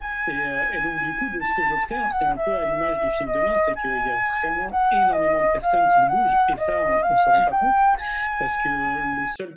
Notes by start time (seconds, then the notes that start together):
0.00 G#5
1.39 A5
1.90 G#5
2.11 F#5
2.36 E5
3.27 D#5
3.75 G#5
4.70 F#5
5.12 D#5
5.62 F5
6.08 F#5
6.57 D#5
7.02 F5
7.50 G5
7.99 G#5